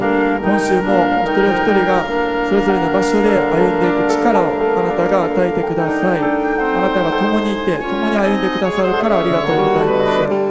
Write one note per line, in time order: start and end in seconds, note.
0.00 0.40 A#3
0.00 0.39 D4
0.00 6.58 A#4
0.00 0.40 F5
0.40 0.81 D#3
0.40 0.80 D#4
0.40 0.82 G5
0.80 1.23 A#2
0.80 1.21 D4
0.86 1.26 F5
1.22 1.44 D#3
1.22 2.04 D#4
1.22 2.01 G5
1.44 1.64 F3
1.66 1.86 G3
1.86 2.05 D#3
2.01 5.74 A#3
2.01 5.76 D4
2.01 5.71 F5
5.74 6.15 D#4
5.74 7.80 D#4
5.74 7.39 G5
6.15 6.56 D4
6.58 6.99 C4
6.58 7.80 C5
6.99 7.80 G#3
7.39 8.82 G#5
7.80 8.21 C#4
7.80 8.20 F4
7.80 8.21 C#5
8.20 8.62 C4
8.20 8.61 D#4
8.20 8.63 D#5
8.63 9.03 G#3
8.63 9.45 G#4
8.63 8.83 C#5
8.82 9.03 C5
8.82 9.03 F#5
9.03 9.44 C#4
9.03 9.85 C#5
9.03 9.43 E5
9.43 9.85 A#3
9.43 10.28 F#4
9.43 9.85 F#5
9.85 10.26 B3
9.85 10.27 B4
9.85 10.28 D#5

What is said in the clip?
今週もお一人お一人がそれぞれの場所で歩んでいく力をあなたが与えてください。あなたが共にいて共に歩んでくださるからありがとうございます。